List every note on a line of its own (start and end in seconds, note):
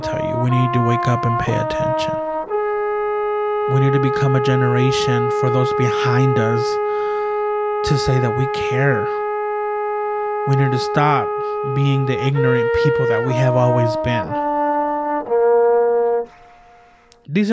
0.00 0.48 D#4
0.48 1.47 F4
1.48 2.47 D#4
2.49 12.33 G#4
12.34 13.27 A#4
13.27 14.26 D#4
14.27 15.25 D4
15.27 16.26 A#3